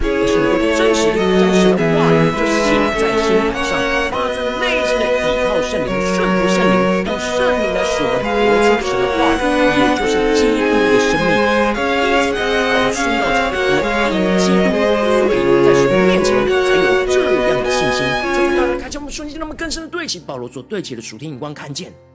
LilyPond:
<<
  \new Staff \with { instrumentName = "violin" } { \time 4/4 \tempo 4 = 102 cis''2 dis''4 e''4~ | e''2 fis''4 dis''4~ | dis''2 cis''2 | dis''2 f''4 fis''4~ |
fis''2 gis''2 | f''4 fis''4 f''4 fis''8 f''8 | dis''2 cis''2 | fis''4 dis''4 gis''2 | }
  \new Staff \with { instrumentName = "violin" } { \time 4/4 gis'4 a'2 gis'4 | b'4 a'4 cis''4 b'4~ | b'2 ais'2 | b'2. cis''4 |
b'4 a'4 gis'4 c''4 | cis''4 dis''4 cis''2~ | cis''4 c''4 gis'4 ais'8 b'8 | cis''4 b'4 dis''4 cis''8 b'8 | }
  \new Staff \with { instrumentName = "viola" } { \time 4/4 e'2 fis'4 b4 | e'8 d'8 cis'2 fis'4~ | fis'1~ | fis'2 gis'4 fis'8 e'8 |
d'4 dis'2 gis'4~ | gis'2. fis'8 gis'8 | ais'4 gis'8 fis'8 f'4 fis'4~ | fis'2. f'4 | }
  \new Staff \with { instrumentName = "cello" } { \time 4/4 cis'8 b8 a4 fis4 e4 | gis4 a4 ais4 b4~ | b2 fis2 | b4 ais4 gis4 ais4 |
b4 c'2 gis4 | cis'4 c'4 cis'8 c'8 ais8 gis8 | fis4 gis4 cis4 fis8 gis8 | ais4 b2 cis'4 | }
>>